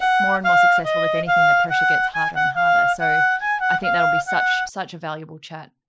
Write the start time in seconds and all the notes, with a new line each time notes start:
0.00 F#5
0.43 F5
0.83 D#5
1.26 F5
1.68 F#5
2.12 G#5
2.34 F#5
2.54 F5
2.99 F#5
3.39 G#5
3.59 F#5
3.81 F5
4.25 F#5